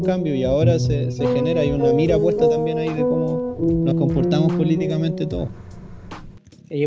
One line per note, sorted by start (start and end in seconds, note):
0.00 0.59 F#3
0.60 1.19 B2
1.19 1.78 B3
1.79 2.07 A#3
2.07 2.37 G#3
2.37 2.96 A#3
2.96 3.56 B3
3.58 4.18 E3
4.18 4.75 F3
4.75 5.34 F#3